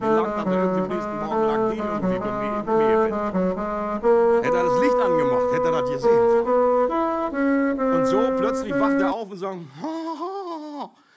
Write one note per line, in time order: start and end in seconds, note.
0.00 0.22 A3
0.22 0.44 G#3
0.44 0.88 F#3
0.88 1.29 G#3
1.29 1.73 A3
1.78 2.00 G#3
2.01 2.19 F#3
2.19 2.63 G#3
2.66 3.09 A3
3.09 3.32 G#3
3.32 3.55 F#3
3.55 4.00 G#3
4.01 4.42 A#3
4.42 5.98 B3
6.01 6.44 A#3
6.44 6.88 B3
6.88 7.31 E4
7.31 7.76 C#4
7.76 8.65 C4
8.68 9.12 C#4